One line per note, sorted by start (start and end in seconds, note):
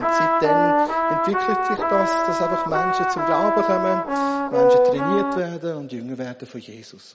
0.01 0.44 E4
0.44 0.88 D4
0.88 1.33 E4
1.33 1.78 F#4
1.79 2.70 E4
2.73 3.17 F#4
3.17 4.06 E4
4.06 4.51 C#4
4.51 4.96 B3
4.96 5.40 C#4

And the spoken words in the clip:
Und seitdem entwickelt sich das, dass einfach Menschen zum Glauben kommen, Menschen trainiert werden und jünger werden von Jesus.